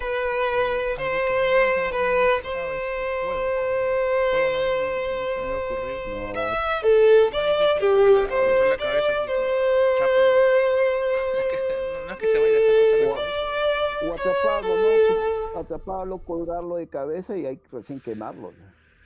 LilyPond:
\new Staff \with { instrumentName = "violin" } { \time 4/4 \tempo 4 = 123 b'2 c''2 | b'4 c''2.~ | c''1~ | c''4 e''4 a'4 d''4 |
g'4 c''4 d''4 c''4~ | c''1~ | c''4 a'2 d''4~ | d''4 cis''4 a'2 | }